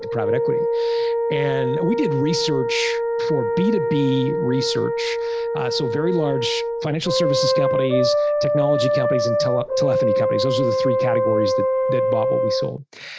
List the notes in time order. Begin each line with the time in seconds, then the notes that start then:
0.00 A#4
7.04 C5
7.90 D5
9.68 C5